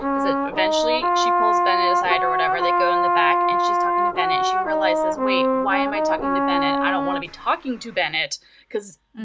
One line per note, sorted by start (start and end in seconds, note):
0.00 0.52 C#4
0.55 1.01 D#4
1.01 2.05 F4
2.08 2.59 F#4
2.59 4.14 F4
4.16 4.66 F#4
4.66 5.16 D#4
5.16 5.67 C4
5.67 5.92 C#4
5.92 6.18 D#4
6.21 7.24 C#4